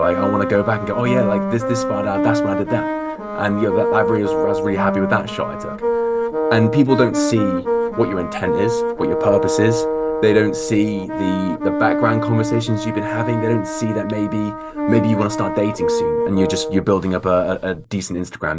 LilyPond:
\new Staff \with { instrumentName = "bassoon" } { \time 4/4 \tempo 4 = 114 c'4 gis4 g4 c'4 | d'4 dis'4 gis4 ais4 | dis4 g4 gis4 ais4 | dis4 dis'8 d'8 c'8 ais8 gis4 |
ais4 dis2.~ | dis4 dis'4 d'2 | dis'1 | d'4 dis'4 ais4 dis4 | }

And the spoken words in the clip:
Like I want to go back and go, oh yeah, like this this spot out, that's when I did that, and you know that I really was, was really happy with that shot I took. And people don't see what your intent is, what your purpose is, they don't see the the background conversations you've been having. They don't see that maybe maybe you want to start dating soon and you're just you're building up a, a decent instagram.